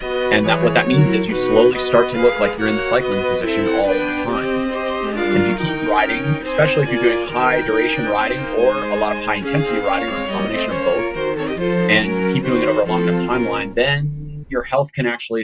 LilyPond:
<<
  \new Staff \with { instrumentName = "violin" } { \time 4/4 \tempo 4 = 140 dis''4 cis''2 b'4 | dis''4 f''4 fis''4 dis''4 | e''8 fis''8 g''4 dis''2 | f''4 g''2 gis''4~ |
gis''4 g''2. | gis''2 f''2 | dis''4 cis''4 c''8 cis''16 dis''16 c''4 | ais'4 c''4 a'4 ais'4 | }
  \new Staff \with { instrumentName = "violin" } { \time 4/4 b'2 ais'4 fis'4 | b'2 cis''4 b'4 | a'4 b'4 g'4 c''4 | ais'2. c''4 |
d''4 ais'2 c''4~ | c''2 gis'4 cis''4~ | cis''8 c''4 ais'4 a'16 g'16 a'4 | ais'4 fis'4 f'2 | }
  \new Staff \with { instrumentName = "viola" } { \time 4/4 fis'4 gis'4 fis'8 e'8 dis'4 | fis'4 gis'4 fis'2 | e'4 d'4 c'4 g'4 | f'4 dis'2. |
f'4 dis'2.~ | dis'2 cis'8 dis'8 cis'8 c'8 | ais8 c'8 cis'8 f'8 fis'8 c'8 f'8 dis'8 | cis'4 dis'4 c'4 cis'4 | }
  \new Staff \with { instrumentName = "cello" } { \time 4/4 b4 e4 fis4 b,4 | b4 ais8 gis8 ais4 b4 | c'4 b4 c'2 | d'4 dis'4 cis'4 c'4 |
ais4 dis4 dis'8 d'8 c'8 ais8 | gis2 cis'8 c'8 ais8 gis8 | g8 a8 ais4 dis4 f4 | fis4 dis4 f4 ais,4 | }
>>